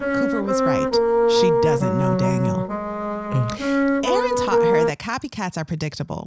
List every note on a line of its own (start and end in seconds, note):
0.00 0.42 C#4
0.46 0.90 C4
0.90 1.79 A#3
1.79 2.67 F#3
2.67 3.57 G#3
3.58 4.03 C#4
4.03 4.47 B3
4.49 4.90 A#3